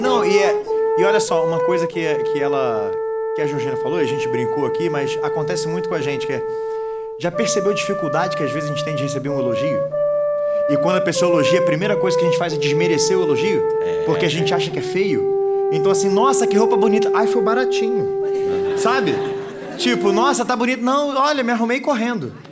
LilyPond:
\new Staff \with { instrumentName = "horn" } { \time 4/4 \tempo 4 = 94 gis'4 a'4 b'4 a'4~ | a'1~ | a'2.~ a'8 d''8~ | d''2~ d''8 cis''4 d''8~ |
d''4. c''4 b'4 a'8~ | a'2~ a'8 g'8 fis'8 g'8~ | g'1~ | g'2. f'4 | }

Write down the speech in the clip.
Não, e, é, e olha só, uma coisa que, que ela. Que a Georgina falou, a gente brincou aqui, mas acontece muito com a gente, que é. Já percebeu a dificuldade que às vezes a gente tem de receber um elogio? E quando a pessoa elogia, a primeira coisa que a gente faz é desmerecer o elogio? Porque a gente acha que é feio. Então, assim, nossa, que roupa bonita. Ai, foi baratinho. Sabe? Tipo, nossa, tá bonito. Não, olha, me arrumei correndo.